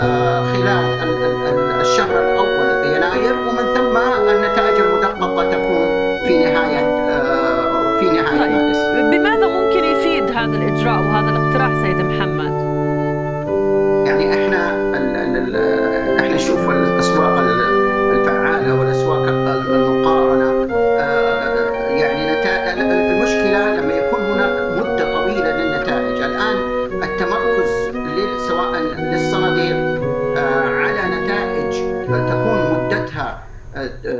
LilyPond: <<
  \new Staff \with { instrumentName = "oboe" } { \time 4/4 \tempo 4 = 58 dis''4. e''8 fis''4 dis''4 | e''4 fis''2 e''4 | fis''4 e''4 d''2 | a'4 b'2 c''4 |
d''2 dis''2 | f''4 g''4 gis''4 f''4 | fis''8 f''8 dis''4 cis''4 dis''4 | fis''4 cis''2 b'4 | }
  \new Staff \with { instrumentName = "horn" } { \time 4/4 fis'4 b'4 cis''4 b'4~ | b'4 ais'4 b'4. a'8~ | a'4. g'8 fis'2~ | fis'4 g'4. f'8 e'4 |
a'4 g'2 c''4 | cis''2 dis''4 cis''4~ | cis''4. b'8 ais'4 b'4 | fis'4 gis'4 fis'2 | }
  \new Staff \with { instrumentName = "horn" } { \time 4/4 b4 fis'2. | gis'4 cis'4 d'4 e'4 | d'4 cis'4 a2 | d'2. c'4~ |
c'4 b4 c'4 g'4 | ais'2 gis'2 | fis'1 | b2 ais4 dis'4 | }
  \new Staff \with { instrumentName = "tuba" } { \time 4/4 b,4 b4 ais4 b4 | gis4 fis4 b4 cis'4 | d'4 a4 d2~ | d4 g2 a8 g8 |
f4 g4 c4 c'4 | ais2 c'4 cis'8 b8 | ais4 b4 fis8 ais8 b4 | dis4 cis4 fis4 b,4 | }
>>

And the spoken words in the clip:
خلال الشهر الأول يناير ومن ثم النتائج المدققة تكون في نهاية في نهاية طيب. مارس. بماذا ممكن يفيد هذا الإجراء وهذا الاقتراح سيد محمد؟ يعني إحنا ال ال إحنا نشوف الأسواق الفعالة والأسواق المقارنة يعني المشكلة لما يكون هناك مدة طويلة للنتائج، الآن التمركز سواء للصناديق على نتائج تكون مدتها